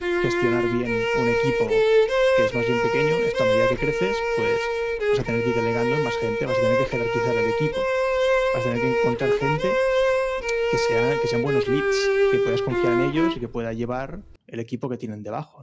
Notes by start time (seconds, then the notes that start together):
0.00 F4
0.84 A#4
1.68 A4
2.08 C5
2.51 A#4
3.33 C5
3.77 A#4
4.99 G#4
5.24 A#4
6.46 C5
6.90 A#4
7.72 C5
8.74 A#4
9.19 G#4
9.39 A#4
9.58 C5
10.41 A#4
11.45 G#4
11.65 G4
12.70 F4
13.15 E4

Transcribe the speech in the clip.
gestionar bien un equipo que es más bien pequeño, esto a medida que creces, pues vas a tener que ir delegando en más gente, vas a tener que jerarquizar el equipo, vas a tener que encontrar gente que, sea, que sean buenos leads, que puedas confiar en ellos y que pueda llevar el equipo que tienen debajo.